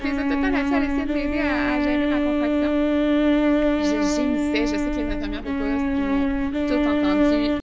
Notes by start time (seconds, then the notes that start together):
0.00 C#4
1.07 D4
5.43 C#4
6.53 D4